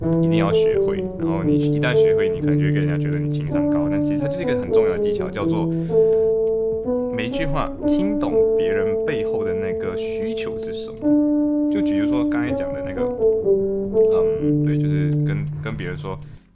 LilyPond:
\new Staff \with { instrumentName = "tuba" } { \time 4/4 \tempo 4 = 125 e4 a8 g8 fis8 e8 d4 | a4 d2~ d16 d'8.~ | d'8. cis'8 b8 a8 gis8 fis8 e8.~ | e16 a2 b4 cis'8.~ |
cis'16 d'4 a2~ a8.~ | a2. d'4~ | d'2 cis'4 b8 a8 | g4 a4 d2 | }